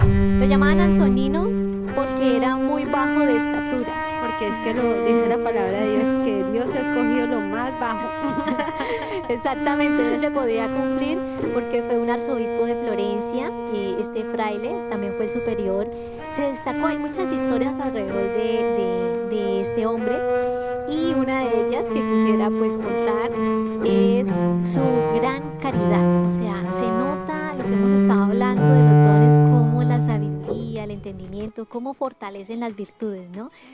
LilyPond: \new Staff \with { instrumentName = "double bass" } { \time 4/4 \tempo 4 = 63 g2 c'4 d'4 | dis'4 ais4 c'4 d'4 | dis'2 d'4 c'4 | ais1~ |
ais4 dis'8 d'8 c'4 ais4~ | ais4 b4 c'8 ais8 a4 | ais8 a8 g8 f8 dis4 f4 | fis4 g4 d2 | }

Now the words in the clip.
Lo llamaban Antonino porque era muy bajo de estatura. Porque es que lo dice la palabra de Dios, que Dios ha escogido lo más bajo. Exactamente, no se podía cumplir porque fue un arzobispo de Florencia, y este fraile también fue superior. Se destacó, hay muchas historias alrededor de, de- de este hombre y una de ellas que quisiera pues contar es su gran caridad, o sea, se nota lo que hemos estado hablando de los dones como la sabiduría, el entendimiento, cómo fortalecen las virtudes, ¿no?